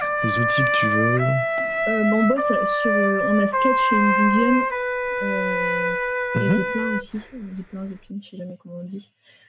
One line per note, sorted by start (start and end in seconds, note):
0.00 1.18 D5
1.18 2.36 E5
2.36 3.52 D5
3.52 4.70 C5
4.71 7.05 B4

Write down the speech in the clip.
les outils que tu veux? Euh, On bosse sur. Euh, on a Sketch et InVision. Euh, Et mhm. Zeppelin aussi. Zeppelin, Zeppelin, je sais jamais comment on dit.